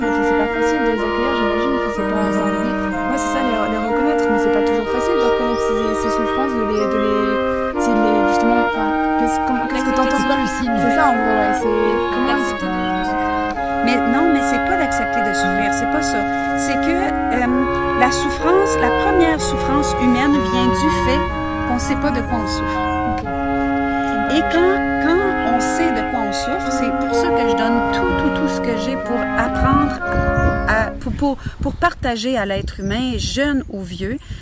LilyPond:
<<
  \new Staff \with { instrumentName = "flute" } { \time 4/4 \tempo 4 = 62 f''4 d''4 dis''4 f''4~ | f''4 dis''2. | f''4 g''4 gis''4 f''8 fis''8 | gis''4 fis''4 f''2~ |
f''4. fis''8 gis''4. fis''8 | gis''4 ais''4 gis''4. fis''8 | f''2 fis''4 f''4~ | f''4 dis''2 cis''4 | }
  \new Staff \with { instrumentName = "oboe" } { \time 4/4 ais'2. c''4 | ais'2. c''4 | ais'2 c''4 gis'4 | cis''4. c''8 gis'2~ |
gis'2 cis''4 c''4 | cis''2. c''4 | gis'1 | ais'2 gis'8 fis'8 f'4 | }
  \new Staff \with { instrumentName = "clarinet" } { \time 4/4 d'8 dis'8 f'4 dis'2 | d'4 g'2. | f'4 dis'2 cis'8 dis'8 | f'4 dis'4 cis'2~ |
cis'4. dis'8 f'4 dis'4 | gis'4 fis'8 f'8 dis'8 cis'8 dis'4 | cis'2 dis'4 cis'4~ | cis'2 c'4 gis4 | }
  \new Staff \with { instrumentName = "bassoon" } { \time 4/4 ais4 gis4 g4 gis4 | ais4 dis4 dis'4 c'4 | d'4 dis'4 c'4 cis'8 c'8 | ais8 gis8 fis8 gis8 cis2~ |
cis4 cis'4 cis4 dis4 | f4 fis4 gis2 | cis4 cis'4 c'4 cis'8 c'8 | ais8 gis8 fis4 gis4 cis4 | }
>>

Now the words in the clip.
Mais enfin, c'est pas facile de les accueillir, j'imagine. Enfin, c'est pas. Les reconnaître, en fait. Ouais, c'est ça, les, les, reconnaître. Mais c'est pas toujours facile de reconnaître ces, ces souffrances, de les, de les, c'est les, justement, enfin, qu'est-ce, qu'est-ce que t'entends quoi le signe C'est ça, en gros, ouais. C'est comment accepter de, de souffrir. Mais non, mais c'est pas d'accepter de souffrir, c'est pas ça. C'est que euh, la souffrance, la première souffrance humaine vient du fait qu'on sait pas de quoi on souffre. Okay. Et quand, quand on sait de quoi on souffre, c'est pour ça que je donne tout, tout, tout ce que j'ai pour apprendre à, pour, pour, pour partager à l'être humain, jeune ou vieux,